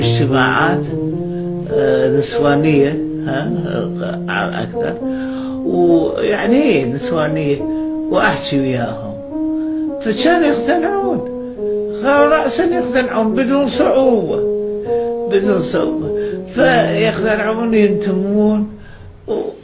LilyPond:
\new Staff \with { instrumentName = "tuba" } { \time 4/4 \tempo 4 = 105 ais,8 c8 d8 dis8 f4 a4 | ais4 dis4 f2~ | f16 ais8 c'4. cis'4 ais8.~ | ais16 b8 cis'8 dis'4 cis'4.~ cis'16~ |
cis'16 dis'4 cis'8 b8 ais4 b8.~ | b16 gis4 ais4 b4 fis8. | b8 ais8 gis4 ais4 b8 dis'8 | gis8 fis8 e4 fis4 gis4 | }